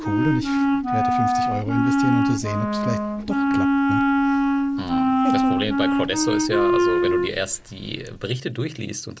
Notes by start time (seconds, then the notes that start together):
0.00 D#4
0.41 C#4
0.81 B3
1.65 C#4
2.40 G#3
3.27 C#4
4.84 C4
5.65 C#4
6.08 D#4
6.49 F4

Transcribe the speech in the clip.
cool und ich werde 50 Euro investieren, um zu sehen, ob es vielleicht doch klappt. Ne? Hm. Das Problem bei Crowdesto ist ja, also wenn du dir erst die Berichte durchliest und